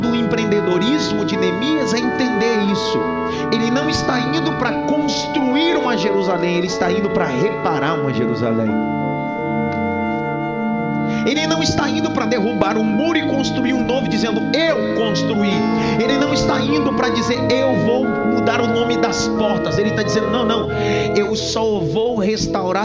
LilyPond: <<
  \new Staff \with { instrumentName = "trumpet" } { \time 4/4 \tempo 4 = 90 b'2 cis''4 d''4 | cis''4 d''2 fis''4~ | fis''4 e''2.~ | e''4 f''2.~ |
f''4 g''2.~ | g''2 dis''4 f''4~ | f''4 cis''4 dis''4 f''4~ | f''4 dis''2 f''4 | }
  \new Staff \with { instrumentName = "horn" } { \time 4/4 gis'2 a'2~ | a'1 | b'2 a'2~ | a'2 ais'2~ |
ais'1~ | ais'2 c''4 gis'8 ais'8 | c''4 ais'4. gis'4. | ais'2 gis'2 | }
  \new Staff \with { instrumentName = "trombone" } { \time 4/4 e'2. fis'4 | e'4 fis'2 d'4~ | d'2 cis'2~ | cis'4 d'2.~ |
d'4 dis'2.~ | dis'2. cis'4 | c'4 f'4 dis'4 cis'4~ | cis'2 c'4 gis4 | }
  \new Staff \with { instrumentName = "tuba" } { \time 4/4 e2 a4 fis8 g8 | a4 d2 d'8 cis'8 | b8 a8 g4 a2~ | a4 d'8 c'8 ais2~ |
ais4 dis'2.~ | dis'4 dis4 gis4 cis'4 | a4 ais4 c'4 cis'4 | ais4 fis4 gis4 cis4 | }
>>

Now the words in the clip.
do empreendedorismo de Neemias é entender isso. Ele não está indo para construir uma Jerusalém, ele está indo para reparar uma Jerusalém. Ele não está indo para derrubar um muro e construir um novo, dizendo eu construí. Ele não está indo para dizer eu vou mudar o nome das portas. Ele está dizendo não, não, eu só vou restaurar